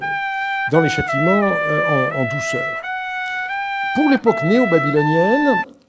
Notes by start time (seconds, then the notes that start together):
0.00 G5
0.73 F#5
1.07 E5
1.41 D5
2.10 E5
2.82 F#5
3.48 G5
4.25 E5
4.96 A5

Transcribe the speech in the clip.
dans les châtiments en, douceur. Pour l'époque néo-babylonienne,